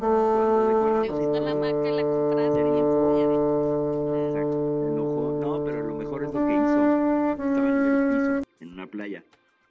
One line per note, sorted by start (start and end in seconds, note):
0.00 1.05 A3
1.07 6.33 D3
6.33 7.37 D4
7.37 8.42 C#4